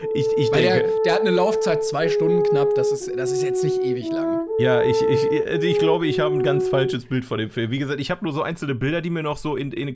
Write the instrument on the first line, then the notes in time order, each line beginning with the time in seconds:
horn
0.00 A4
1.98 G#4
3.00 F#4
4.00 E4
4.46 A4
5.49 G#4
6.00 F#4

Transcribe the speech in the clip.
ich, ich Weil der, denke, der hat eine Laufzeit zwei Stunden knapp, das ist, das ist jetzt nicht ewig lang. ja, ich, ich, also ich glaube, ich habe ein ganz falsches Bild von dem Film. Wie gesagt, ich habe nur so einzelne Bilder, die mir noch so in, in den